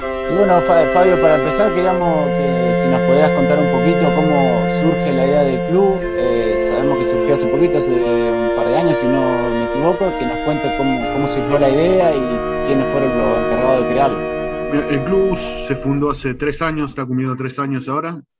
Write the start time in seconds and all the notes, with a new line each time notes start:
0.00 C4 G4 C5 E5
2.01 F3 A4 F5
5.99 A3 F4 C5
7.99 A#3 A#4 D5
9.99 D#4 F5
11.00 A#2 D4 G#4
11.48 D#5
11.96 D#3 A#3 F#4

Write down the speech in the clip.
Y bueno, Fabio, para empezar, queríamos que si nos pudieras contar un poquito cómo surge la idea del club. Eh, sabemos que surgió hace poquito, hace un par de años, si no me equivoco, que nos cuente cómo, cómo surgió la idea y quiénes fueron los encargados de crearlo. El club se fundó hace tres años, está cumpliendo tres años ahora,